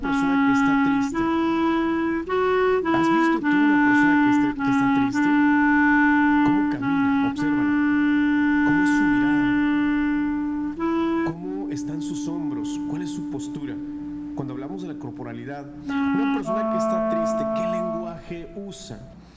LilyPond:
\new Staff \with { instrumentName = "clarinet" } { \time 4/4 \tempo 4 = 106 cis'2 e'2 | fis'4 e'4 d'2 | cis'4 d'2. | cis'4 d'2.~ |
d'2. e'4 | d'1~ | d'1 | cis'4 a2. | }